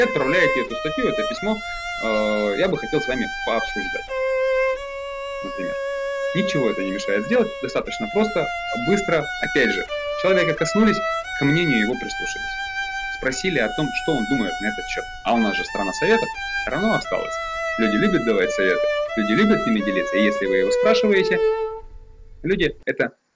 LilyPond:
\new Staff \with { instrumentName = "violin" } { \time 4/4 \tempo 4 = 88 c''4 dis''4 f''2 | g''2 c''4 cis''4~ | cis''2.~ cis''8 f''8~ | f''4. fis''4 d''4 e''8~ |
e''8 fis''4 g''2 fis''8~ | fis''2~ fis''8 g''8 a''4 | g''8 fis''8 e''2 d''4 | e''4 cis''4 b'4 a'4 | }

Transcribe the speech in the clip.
отправляете эту статью, это письмо, э, я бы хотел с вами пообсуждать, например. Ничего это не мешает сделать, достаточно просто, быстро. Опять же, человека коснулись, к мнению его прислушались. Спросили о том, что он думает на этот счет. А у нас же страна советов все равно осталась. Люди любят давать советы, люди любят ими делиться. И если вы его спрашиваете, люди это